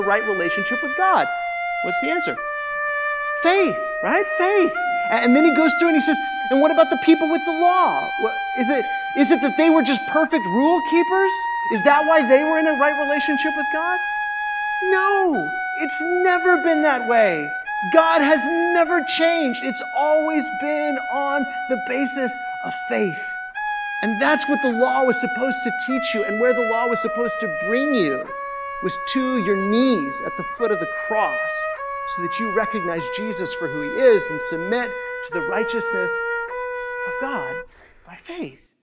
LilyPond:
\new Staff \with { instrumentName = "trumpet" } { \time 4/4 \tempo 4 = 51 d''4 f''4 d''4 dis''4 | f''4 g''2.~ | g''8. ais''4~ ais''16 gis''2~ | gis''4 fis''2 gis''4 |
fis''1 | gis''4 fis''4 e''4 dis''4 | cis''2 dis''4 cis''4 | b'2 ais'4 b'4 | }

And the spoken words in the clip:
right relationship with God? What's the answer? Faith, right? Faith. And then he goes through and he says, and what about the people with the law? Is it, is it that they were just perfect rule keepers? Is that why they were in a right relationship with God? No, it's never been that way. God has never changed. It's always been on the basis of faith. And that's what the law was supposed to teach you and where the law was supposed to bring you was to your knees at the foot of the cross so that you recognize Jesus for who he is and submit to the righteousness of God by faith